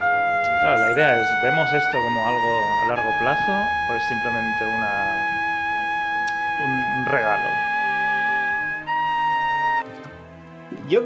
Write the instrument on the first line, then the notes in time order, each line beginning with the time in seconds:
trumpet
0.00 F5
0.96 F#5
1.92 A#5
2.95 G#5
8.86 A#5